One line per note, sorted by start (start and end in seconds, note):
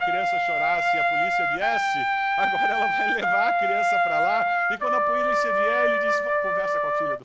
0.00 1.60 F5
1.61 3.21 G5
3.21 4.80 F5
4.80 7.20 D5